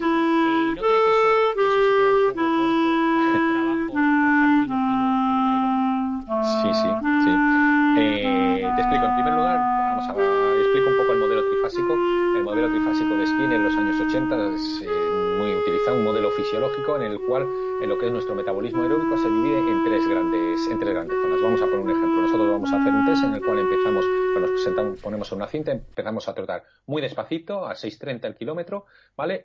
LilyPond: \new Staff \with { instrumentName = "clarinet" } { \time 4/4 \tempo 4 = 77 e'4 a'4 g'4 e'4~ | e'4 d'4 c'2 | a4 d'4. c'8 b4~ | b4 g'2 f'4 |
dis'2. gis'4~ | gis'2 fis'2 | e'2. fis'4 | e'4 cis'4 fis'2 | }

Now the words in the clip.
Eh, ¿Y no crees que eso, que eso se queda un poco corto para un trabajo, trabajar fino fino en el Ironman? Sí, sí, sí. Eh, te explico. En primer lugar, vamos a explico un poco el modelo trifásico. El modelo trifásico de Skinner en los años 80 es eh, muy utilizado, un modelo fisiológico en el cual en lo que es nuestro metabolismo aeróbico se divide en tres grandes, en tres grandes zonas. Vamos a poner un ejemplo. Nosotros vamos a hacer un test en el cual empezamos, nos presentamos, ponemos una cinta, empezamos a trotar muy despacito, a 6.30 el kilómetro, ¿vale?